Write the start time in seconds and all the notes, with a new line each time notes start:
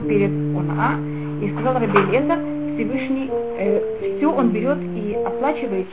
0.00 D3
2.16 D4
2.90 C4
3.28 A#3
3.62 A3
3.99 G3
4.35 F3
5.11 A#3